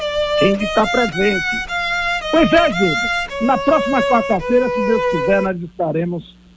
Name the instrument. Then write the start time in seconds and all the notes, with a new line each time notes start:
violin
0.00 D5
0.59 D#5
0.83 F5
1.12 F#5
1.68 F5
2.21 D#5
2.72 F5
3.29 C#5
4.39 B4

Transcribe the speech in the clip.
Quem está presente? Pois é, gente, na próxima quarta-feira, se Deus quiser, nós estaremos